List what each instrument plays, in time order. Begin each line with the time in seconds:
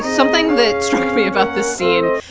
0.00 tuba C4, trombone D#4, horn G#4, trumpet D#5
0.46 trombone C#4, tuba C#4, trumpet F5
0.92 tuba C4
1.33 tuba A#3, horn A#4, trumpet F#5
1.78 tuba A3, trombone C4, horn C5, trumpet F5
2.01 trumpet D#5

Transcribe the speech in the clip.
something that struck me about this scene